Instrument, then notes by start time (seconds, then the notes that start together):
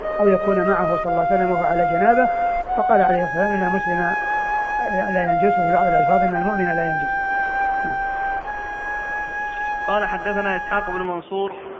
flute
0.00 D#5
1.06 F5
2.66 F#5
3.16 G#5
5.26 F5
6.32 G5
8.43 G#5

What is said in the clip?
أو يكون معه صلى الله عليه وسلم وهو على جنابه. فقال عليه الصلاة والسلام إن المسلم لا ينجس وفي بعض الألفاظ إن المؤمن لا ينجس. قال حدثنا إسحاق بن منصور.